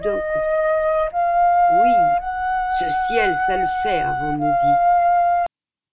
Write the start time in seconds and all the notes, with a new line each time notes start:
0.00 D#5
1.12 F5
2.19 F#5
4.37 F5